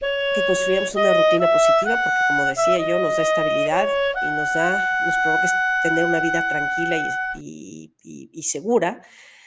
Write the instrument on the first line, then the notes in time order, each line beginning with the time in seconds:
clarinet
0.01 C#5
0.94 D#5
1.39 E5
1.84 F#5
2.56 E5
2.77 D#5
3.71 C#5
4.14 F#5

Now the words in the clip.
que construyamos una rutina positiva porque, como decía yo, nos da estabilidad y nos da, nos provoca tener una vida tranquila y, y segura,